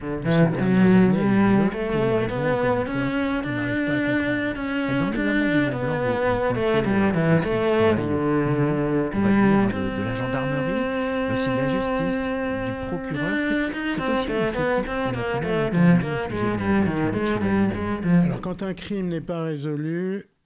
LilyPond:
\new Staff \with { instrumentName = "cello" } { \time 4/4 \tempo 4 = 105 d8 e8 fis4 g4 a4 | b4 cis'4 d'2 | cis'4 d'4 b4. a8 | g8 e8 a4 d2 |
g4 c'2.~ | c'2. d'4 | dis'8 c'8 a8 b8 c'8 ais8 a8 f8 | ais8 gis8 g8 dis8 gis8 g8 gis8 f8 | }